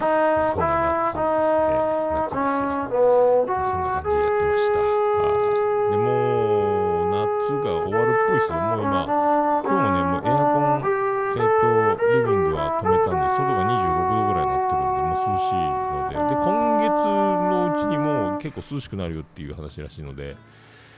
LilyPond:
\new Staff \with { instrumentName = "trombone" } { \time 4/4 \tempo 4 = 104 dis'4 e'4 dis'2 | cis'4 b4 fis'4 gis'4~ | gis'1~ | gis'4.~ gis'16 a'4 e'8 cis'8 d'16~ |
d'8. cis'4 d'4 g'4 a'16~ | a'8. ais'8 g'8 e'8 a'8 fis'4~ fis'16~ | fis'1 | d'1 | }